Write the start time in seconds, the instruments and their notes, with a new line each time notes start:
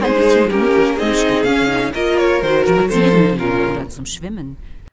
0.00 cello G#3, viola D#4, violin G#4 C5
0.49 cello A#3, viola C#4, violin G4 A#4
0.95 cello C4, viola D#4, violin G#4 D#5
1.43 cello C#4, viola C#4, violin F5
1.68 viola D#4
1.93 cello A#3, viola F4, violin A#4 D#5
2.17 violin C#5
2.42 cello D#3, viola F#4, violin C5
2.64 cello F3, violin A#4
2.77 cello F#3
2.87 cello F3, viola C4, violin A4 C5
3.11 viola D#4
3.38 cello A#2, viola C#4, violin F4 A#4